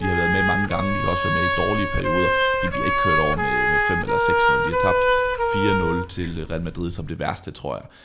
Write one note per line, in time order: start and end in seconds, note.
0.00 0.67 G#4
0.69 2.03 C#5
2.03 2.70 C5
2.71 3.36 C#5
3.36 4.04 G#4
4.07 4.71 A#4
4.71 5.38 B4
5.38 6.06 A#4